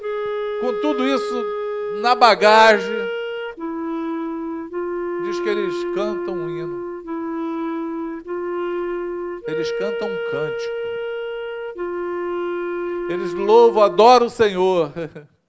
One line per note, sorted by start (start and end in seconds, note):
0.00 2.35 G#4
2.36 3.53 A#4
3.57 4.69 E4
4.69 7.03 F4
7.03 8.21 E4
8.24 9.41 F4
9.41 11.75 A#4
11.75 14.11 F4